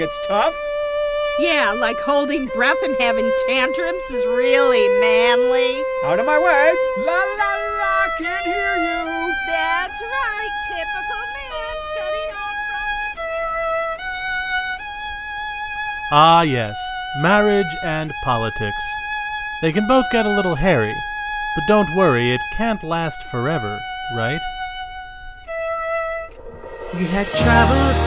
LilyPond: \new Staff \with { instrumentName = "violin" } { \time 4/4 \tempo 4 = 73 d''2. c''4~ | c''4 b'2 c''4~ | c''4 e''4 f''4 g''4 | gis''2 dis''4 gis''4 |
e''4 fis''4 gis''2 | fis''2 gis''2 | fis''4 gis''2. | fis''2. e''4 | }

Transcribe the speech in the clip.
gets tough. Yeah, like holding breath and having tantrums is really manly. Out of my way. La la la, can't hear you. That's right, typical man shutting off from the trip. Ah, yes, marriage and politics. They can both get a little hairy, but don't worry, it can't last forever, right? We had troubled